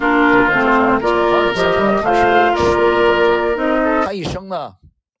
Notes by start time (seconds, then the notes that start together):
0.00 A#3 D4 F4 A#4
0.48 A3 C4 C5
1.00 A#3 F4 A#4 D5
1.54 F3 G4 D#5
1.78 G3
2.01 A3 F4 C5 F5
2.52 A#3 A#4 D5
3.54 C4 D#4 D#5
3.83 A4